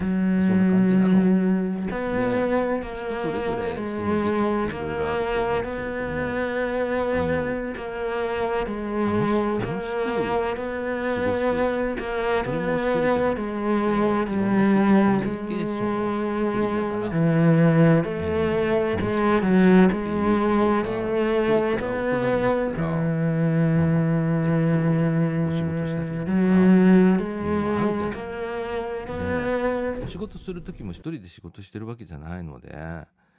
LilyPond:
\new Staff \with { instrumentName = "cello" } { \time 4/4 \tempo 4 = 64 fis2 b4 ais4 | gis4 ais4 b2~ | b16 ais4 gis4 ais4 b8.~ | b8. ais8 b4 gis4 g8.~ |
g16 gis2 e4 a8.~ | a16 gis8 fis8 gis4 a4 b8.~ | b16 e2.~ e8. | fis4 gis4 ais4 b4 | }